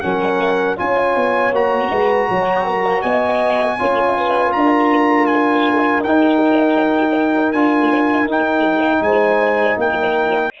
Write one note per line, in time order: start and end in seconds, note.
0.00 0.79 F#3
0.00 0.76 C#4
0.00 0.78 A#4
0.00 0.75 F#5
0.76 1.15 C#4
0.76 1.51 F4
0.76 1.90 C#5
0.76 1.53 G#5
1.15 1.52 B3
1.52 1.89 A#3
1.52 3.78 F#4
1.52 3.01 A#5
1.90 2.28 G#3
1.90 2.27 B4
2.28 3.03 F#3
2.28 2.64 C#5
2.64 3.02 A#4
3.01 3.78 B3
3.01 3.77 D#5
3.01 4.51 G#5
3.78 4.54 C#4
3.78 6.03 F4
3.78 4.15 C#5
4.16 4.54 B4
4.52 6.04 D4
4.52 9.04 A#4
4.52 5.26 A#5
5.26 6.01 G#5
6.03 7.53 D#4
6.03 7.54 D#4
6.03 7.52 G5
7.52 8.24 D4
7.52 8.28 F4
7.52 8.27 G#5
8.24 8.99 D#4
8.24 10.50 D#4
8.31 9.02 G5
9.00 9.75 G#3
9.00 9.79 C5
9.00 9.77 G#5
9.76 10.50 A#3
9.76 10.50 A#4
9.76 10.50 G5